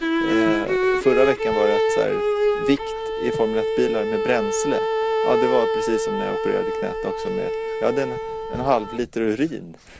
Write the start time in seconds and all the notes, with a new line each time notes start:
0.00 E4
0.67 F#4
1.03 G#4
1.38 A4
2.07 G#4
2.77 A4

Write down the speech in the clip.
eh, Förra veckan var det att så här, vikt i Formel 1-bilar med bränsle. Ja, det var precis som när jag opererade knät också med, jag hade en, en halv liter urin